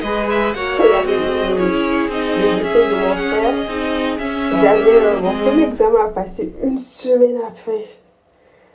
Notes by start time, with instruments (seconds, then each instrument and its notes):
0.00 cello G#3, viola G#4, violin B4 D#5
0.29 violin E5
0.53 cello A#3, viola F#4, violin C#5 F#5
0.79 violin E5
1.03 cello C4, violin G#4 D#5
1.57 cello C#4, viola E4, violin C#5
2.08 cello C4, viola D#4, violin D#5
2.62 viola C#4, cello C#4, violin E5
3.15 violin F#5
3.42 violin D#5
3.66 cello C4, viola D#4
4.18 viola C#4, cello C#4, violin E5
4.72 viola A#3, violin G4
5.22 cello G#3, viola C4, violin G#4 D#5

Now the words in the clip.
Quand il y avait eu le décès de mon frère, ah. j'avais mon premier examen à passer une semaine après.